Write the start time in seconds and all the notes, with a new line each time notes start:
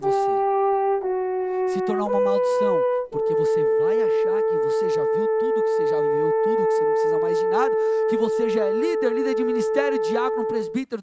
0.01 G4
1.02 F#4
2.05 B4
3.12 A4